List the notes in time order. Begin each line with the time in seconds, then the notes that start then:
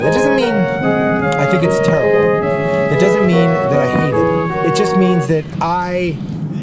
0.00 G#3 D#4 C5 G#5
0.39 A#3 A#4 C#5 F#5
0.80 C4 G#4 D#5
1.19 C#4 C#5 F5
1.61 F#3 A#4 D#5
2.00 G#3 G#4 C5
2.39 C#4 C#5 E5
2.90 G#3 B4
3.29 A#3 F#4 C#5
3.71 B3 D#5
3.90 B4
4.11 E3 G#4 C#5
4.49 F#3 F#4 A#4